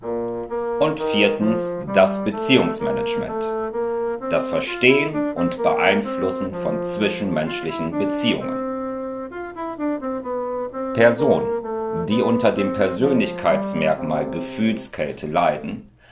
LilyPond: \new Staff \with { instrumentName = "bassoon" } { \time 4/4 \tempo 4 = 129 ais,4 ais4 dis4 f4 | g4 a4 ais4 a4 | ais4 c'4 f'8 e'8 d'8 c'8 | ais4 c'4 f2 |
f'8 e'8 d'4 c'2 | f'8 e'8 d'8 c'8 b4 c'4 | ais4 a4 b4 c'4 | f4 g4 c2 | }